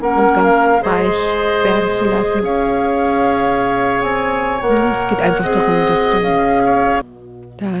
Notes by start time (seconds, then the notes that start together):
0.00 A#3 C#4 A#4 F#5
0.43 F5
0.79 G#3 G#4 C5 D#5
2.41 C#4 C#5 F5
4.01 C4 G#5
4.61 A#3 A#4 F#5
5.42 C4 G#4 D#5
6.21 C#4 F5
6.65 C#5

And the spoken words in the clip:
und ganz weich werden zu lassen. Es geht einfach darum, dass du da